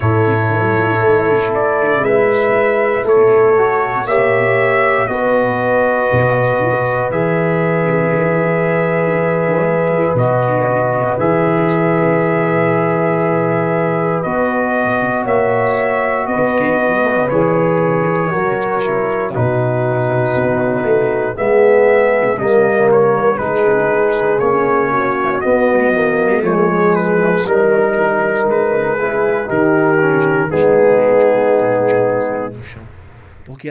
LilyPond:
<<
  \new Staff \with { instrumentName = "trumpet" } { \time 4/4 \tempo 4 = 59 cis''4. d''8 e''4 cis''4 | e''4 dis''2 e''4~ | e''2 dis''4 e''4~ | e''2 dis''4 e''4 |
dis''4 cis''2 b'4~ | b'4 e''4 dis''8 cis''8 b'4 | cis''4 dis''4 cis''8 b'8 ais'4 | b'4 ais'4 gis'2 | }
  \new Staff \with { instrumentName = "horn" } { \time 4/4 a'2 b'4 a'4 | cis''4 b'2.~ | b'1~ | b'2. cis''4 |
b'2 ais'4 fis'4~ | fis'4 gis'4 ais'4 gis'4~ | gis'8 fis'4. gis'4 ais'4~ | ais'8 gis'8 g'4 dis'2 | }
  \new Staff \with { instrumentName = "trombone" } { \time 4/4 e'2.~ e'8 fis'8 | g'4 fis'2 gis'4~ | gis'2 fis'4 gis'4~ | gis'2 fis'2~ |
fis'4 gis'4 fis'8 e'8 dis'4~ | dis'4 b4 ais4 dis'4 | cis'4 b8 ais8 gis4 dis'4~ | dis'8 e'8 dis'8 cis'8 b2 | }
  \new Staff \with { instrumentName = "tuba" } { \time 4/4 a,4 a4 gis4 a4 | ais4 b4 b,4 e4~ | e2 b,4 e4~ | e2 b4 ais4 |
b4 e4 fis4 b,4 | b8 a8 gis4 g4 gis4 | ais4 b4 f4 g4 | gis4 dis4 gis2 | }
>>